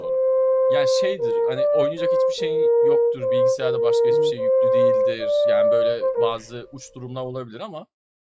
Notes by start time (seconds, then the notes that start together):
0.00 C5
1.18 A#4
1.55 D5
1.96 C5
2.38 A#4
3.19 C5
3.59 A#4
4.36 C5
5.19 D5
5.99 C5
6.14 A#4